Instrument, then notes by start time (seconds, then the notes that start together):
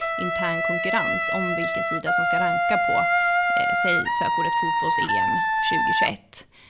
trumpet
0.00 E5
2.05 F5
4.04 A#5
5.07 A5